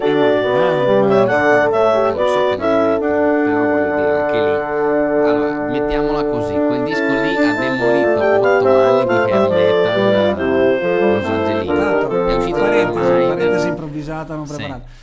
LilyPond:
<<
  \new Staff \with { instrumentName = "clarinet" } { \time 4/4 \tempo 4 = 139 d''2~ d''8 e''8 fis''4 | e''4 d''4 e''4 fis''4~ | fis''1~ | fis''1 |
a''2. g''8 f''8 | e''4 f''8 e''8 d''2 | c''2. ais'4 | a'4 ais'4 a'4 ais'4 | }
  \new Staff \with { instrumentName = "horn" } { \time 4/4 a'4 b'4. cis''8 d''4 | cis''4 b'4 a'2~ | a'1~ | a'1~ |
a'2 d''2 | c''2. b'4 | g'4 a'4 e'4 f'8 g'8 | f'1 | }
  \new Staff \with { instrumentName = "horn" } { \time 4/4 fis'2 g'4 a'4~ | a'8 g'8 fis'4 e'4 d'4~ | d'1~ | d'1 |
e'4 d'8 e'8 f'4 g'4~ | g'4 f'8 g'8 a'4 g'8 f'8 | e'4 f'4 c'8 a'8 d'4 | c'4 d'4 c'4 d'4 | }
  \new Staff \with { instrumentName = "bassoon" } { \time 4/4 d'4 b4 g4 d4 | a4 b4 cis'4 d'4~ | d'4 d2.~ | d2. d'4 |
cis'4 d'8 c'8 ais8 a4 b8 | c'8 b8 a8 g8 f4 g4 | c4 f8 g8 a4 d8 dis8 | f4 d8 dis8 f4 ais,4 | }
>>